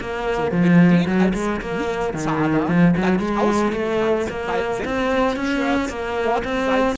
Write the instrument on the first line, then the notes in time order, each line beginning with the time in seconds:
cello
0.00 A#3
0.51 F3
1.05 F#3
1.33 G#3
1.60 A#3
2.13 D#3
2.68 F3
2.96 F#3
3.19 G#3
3.72 A3
4.30 A#3
4.84 C4
5.35 C#4
5.89 A#3
6.44 C4